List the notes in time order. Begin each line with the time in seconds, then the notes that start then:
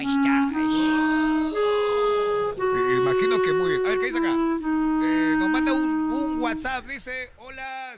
0.00 C#4
0.50 D#4
1.51 G#4
2.57 F#4
4.09 E4
4.59 D#4